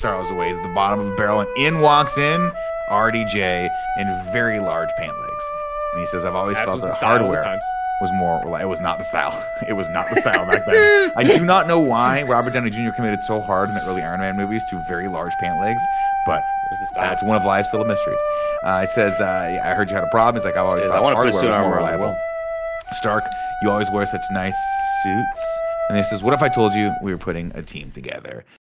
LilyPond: \new Staff \with { instrumentName = "flute" } { \time 4/4 \tempo 4 = 71 a'4 b'4 cis''8 d''8 e''4 | fis''4 e''4 d''2 | e''4 fis''4 e''2~ | e''2. fis''4~ |
fis''2 g''2 | fis''4 d''4 e''4 fis''8 e''8 | d''4 e''2 fis''4~ | fis''4 g''4 e''4 fis''4 | }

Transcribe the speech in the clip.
sorrows away. He's at the bottom of a barrel, and in walks in RDJ in very large pant legs. And he says, I've always As felt the that style of the hardware times. Was more like it was not the style. It was not the style back then. I do not know why Robert Downey Jr. committed so hard in the early Iron Man movies to very large pant legs, but It was the style. that's one of life's little mysteries. Uh, it says, uh, I heard you had a problem. It's like, I've always I thought want to put a hardware was more reliable. Stark, you always wear such nice suits. And then he says, What if I told you we were putting a team together?